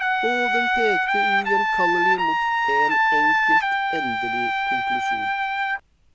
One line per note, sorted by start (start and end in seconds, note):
0.00 1.07 F#5
1.07 1.43 G5
1.45 2.17 A5
2.18 2.90 A#5
2.90 3.61 A5
3.61 5.78 G5